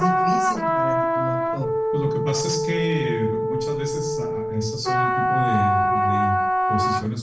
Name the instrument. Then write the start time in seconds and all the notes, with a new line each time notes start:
trombone
0.00 F#4
0.55 E4
1.60 A4
4.84 F#4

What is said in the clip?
difícil para ti como actor. Pues lo que pasa es que muchas veces ah, esas son el tipo de, de posiciones